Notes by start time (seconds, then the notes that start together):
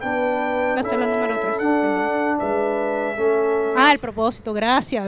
0.00 B3 D4 B4 G5
0.79 C#4 E4 A4 E5
1.58 D4 F#5
2.39 G#3 B4 E5
3.16 A3 C#4 A4